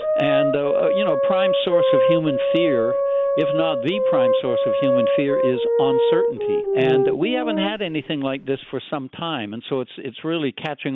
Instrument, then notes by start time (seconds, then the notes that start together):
horn
0.00 D#5
0.61 C#5
1.66 C5
2.23 C#5
3.90 C5
4.42 C#5
5.26 C5
5.52 A#4
6.36 G#4
6.63 G4
7.20 D#4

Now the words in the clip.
And, uh, uh, you know, prime source of human fear if not the prime source of human fear, is uncertainty. And mm-hmm. we haven't had anything like this for some time, and so it's it's really catching